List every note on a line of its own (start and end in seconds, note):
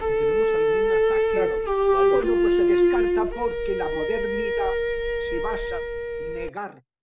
0.00 1.66 A4
1.66 2.21 G4
2.22 3.31 F4
3.31 6.49 A#4